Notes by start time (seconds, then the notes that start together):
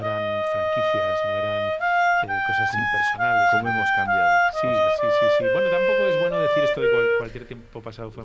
0.00 D#5
1.79 F5
2.27 G5
2.71 G#5
3.17 F5
3.63 G5
4.06 F5
4.52 D#5
4.97 D5
5.41 C5
6.30 D5
6.78 A#4